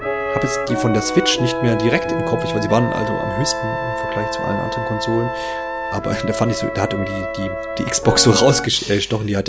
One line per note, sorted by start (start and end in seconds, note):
0.00 0.67 C#4
0.00 0.68 G#4
0.00 1.02 C#5
0.00 0.67 E5
0.67 1.34 D#4
0.67 1.35 F#4
0.67 1.36 F#5
1.02 2.67 B4
1.35 2.02 E4
1.35 8.02 E4
1.35 2.68 G#5
2.04 2.70 E3
2.67 8.02 A3
2.67 6.01 C5
2.67 6.02 A5
6.02 8.67 C#5
6.02 8.02 E5
8.02 8.67 A#3
8.02 8.67 C#4
8.02 8.67 F#5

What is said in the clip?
habe jetzt die von der Switch nicht mehr direkt im Kopf, ich weil sie waren also am höchsten im Vergleich zu allen anderen Konsolen aber da fand ich so, da hat irgendwie die, die Xbox so rausgestochen, die hat